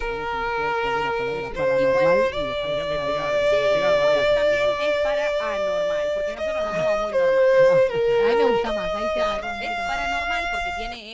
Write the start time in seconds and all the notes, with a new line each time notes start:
0.00 A#4
1.55 C5
2.32 D5
6.37 D#5
7.12 C5
7.89 A#4
8.66 D#5
9.42 F5